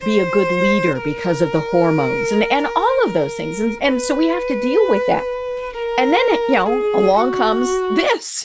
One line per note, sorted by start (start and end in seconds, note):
0.00 0.94 C5
0.94 3.80 A#4
3.82 5.73 B4
5.73 6.66 A#4
6.66 7.13 G#4
7.16 8.08 F#4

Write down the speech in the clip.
be a good leader because of the hormones and and all of those things. And and so we have to deal with that and then you know along comes this